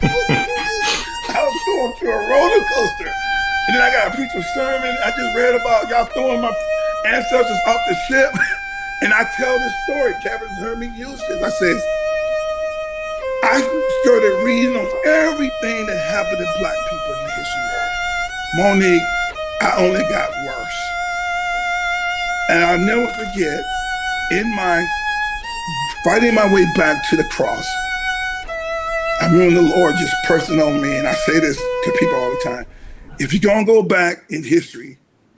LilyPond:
\new Staff \with { instrumentName = "violin" } { \time 4/4 \tempo 4 = 59 g''8 gis''8 ais''4 gis''4 g''4 | f''2 dis''4 f''4 | g''2. dis''4~ | dis''4 c''2 dis''4~ |
dis''4 f''4 fis''8 f''8 dis''4 | f''2. fis''4 | gis''4 ais''8 gis''4. fis''4 | e''4 fis''4 dis''4 b'4 | }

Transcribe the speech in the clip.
I was going through a roller coaster. And then I got to preach a sermon. I just read about y'all throwing my ancestors off the ship. And I tell this story. Kevin heard me use this. I says, I started reading on everything that happened to black people in the history. Monique, I only got worse. And I'll never forget, in my fighting my way back to the cross, I remember the Lord just pressing on me, and I say this to people all the time. If you're gonna go back in history,